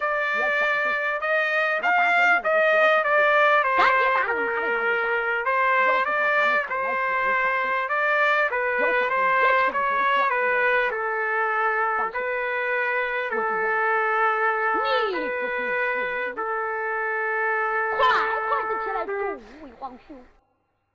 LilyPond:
\new Staff \with { instrumentName = "trumpet" } { \time 4/4 \tempo 4 = 99 d''2 dis''4 f''4 | dis''4 d''4 c''4 ais'4~ | ais'4 c''4 d''4 c''4~ | c''4 d''4 b'4 c''4 |
cis''4 b'4 a'2 | b'2 a'2~ | a'4 b'2 a'4~ | a'2.~ a'8 g'8 | }